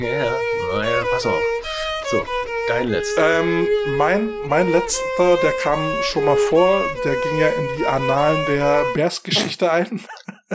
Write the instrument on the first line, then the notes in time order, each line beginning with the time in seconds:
violin
0.01 A#4
0.82 C#5
1.02 B4
1.20 A#4
1.63 D#5
2.03 C#5
2.26 B4
2.45 A#4
2.88 G#4
4.48 A#4
4.92 C5
5.71 C#5
6.15 G#4
6.55 C#5
6.94 B4
7.76 A#4
7.97 B4
8.17 C#5
8.59 B4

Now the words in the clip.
Ja, ja. Ja, pass auf. So. Dein letzter. Ähm, mein, mein letzter, der kam schon mal vor, der ging ja in die Annalen der Bears-Geschichte ein.